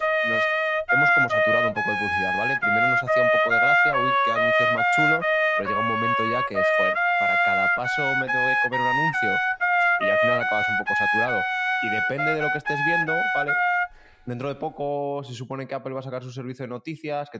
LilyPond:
\new Staff \with { instrumentName = "trumpet" } { \time 4/4 \tempo 4 = 138 dis''2 f''4 dis''4 | gis''2 f''4 dis''4 | f''4 cis''4 dis''4 f''4 | dis''4 cis''2 dis''4 |
f''2 fis''4 gis''4 | ais''4 fis''4 f''4 dis''4 | fis''4 gis''4 fis''2 | f''8 fis''8 gis''4 fis''4 f''4 | }